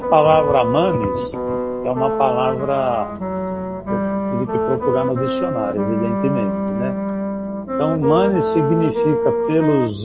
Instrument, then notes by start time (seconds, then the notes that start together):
bassoon
0.00 B3
1.31 B2
1.94 A3
2.56 G#3
3.19 F#3
3.85 G3
4.46 A3
4.79 B3
5.14 C4
5.75 G3
7.66 C4
8.01 A#3
8.32 A3
8.93 A#3
9.58 D#4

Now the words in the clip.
palavra manes é uma palavra tive que procurar no dicionário, evidentemente, né? Então, manes significa, pelos